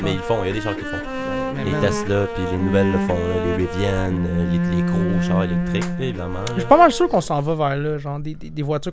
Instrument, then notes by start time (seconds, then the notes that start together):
cello
0.00 A#3
0.54 D#4
0.81 D4
1.04 C4
1.56 G#3
2.07 A#3
2.58 G3
3.11 A3
3.60 A#3
4.09 F3
6.16 A#3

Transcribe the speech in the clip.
mais ils le font, il y a des chars qui le font. Ben, mais les Tesla, puis les nouvelles le font, là, les Rivian, euh, les, les gros chars électriques, là, évidemment. Je suis pas mal sûr qu'on s'en va vers là, genre des, des, des voitures